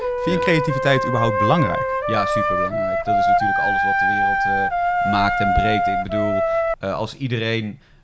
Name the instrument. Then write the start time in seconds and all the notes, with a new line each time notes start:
flute
0.00 B4
0.68 C5
2.01 D5
2.69 E5
3.05 F5
3.39 G5
4.69 F5
6.09 E5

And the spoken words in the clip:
Vind je Ja. creativiteit überhaupt belangrijk? Ja, superbelangrijk. Dat is natuurlijk alles wat de wereld eh, maakt en breekt. Ik bedoel, eh, als iedereen